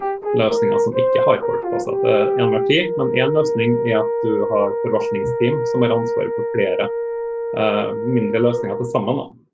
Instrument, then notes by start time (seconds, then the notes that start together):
horn
0.00 G4
0.22 G#4
0.48 A#4
0.92 C5
1.40 A#4
1.63 F4
1.84 G4
2.79 A#4